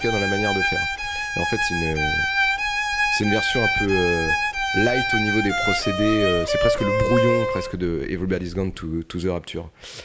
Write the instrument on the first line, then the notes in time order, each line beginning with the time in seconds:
violin
0.00 G5
0.97 G#5
1.95 G5
2.57 G#5
3.22 G5
3.88 G#5
4.52 G5
5.48 F5
5.82 D#5
6.47 D5
6.77 C5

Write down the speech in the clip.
cas dans la manière de faire. Et en fait, c'est une, c'est une version un peu euh, light au niveau des procédés. euh, c'est presque le brouillon presque de Everybody's Gone to, to the Rapture.